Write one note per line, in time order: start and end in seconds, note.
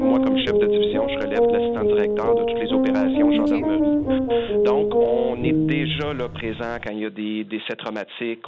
0.00 0.45 C4
0.46 0.91 G#3
0.93 1.34 C#4
1.34 1.78 A#3
1.78 2.23 G#3
2.24 2.68 A#3
2.69 3.14 C4
3.14 3.59 D4
3.61 3.79 D#4
3.79 4.02 D4
4.06 4.27 C4
4.27 4.48 A#3
4.48 4.92 G#3
4.92 5.36 A#3
5.42 5.86 D#3